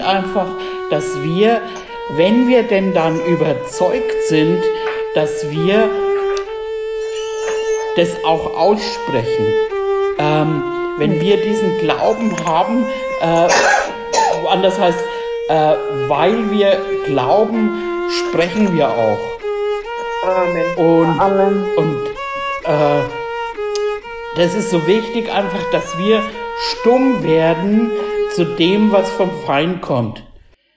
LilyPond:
\new Staff \with { instrumentName = "violin" } { \time 4/4 \tempo 4 = 65 fis'2 ais'4 b'4 | a'2 g'4 a'4~ | a'4. ais'8 a'8 g'8 f'4 | a'4 c''2 ais'4~ |
ais'4 gis'8 g'4. f'4 | ais'4 gis'8 ais'8 c''8 ais'8 gis'4 | cis''8 b'8 ais'8 gis'8 ais'4. b'8 | cis''8 ais'8 b'8 ais'8 gis'4 ais'4 | }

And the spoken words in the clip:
einfach, dass wir, wenn wir denn dann überzeugt sind, dass wir das auch aussprechen. Ähm, wenn hm. wir diesen Glauben haben, äh, woanders heißt, äh, weil wir glauben, sprechen wir auch. Amen. Und, Amen. und äh, das ist so wichtig einfach, dass wir stumm werden zu dem, was vom Feind kommt.